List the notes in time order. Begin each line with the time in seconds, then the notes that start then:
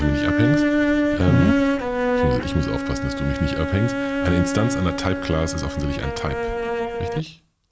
0.00 D4
1.19 C#4
1.79 B3
2.41 C#4
6.01 A#3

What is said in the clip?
du mich nicht abhängst. Ähm, mhm. Beziehungsweise ich muss aufpassen, dass du mich nicht abhängst. Eine Instanz einer Type Class ist offensichtlich ein Type. Richtig?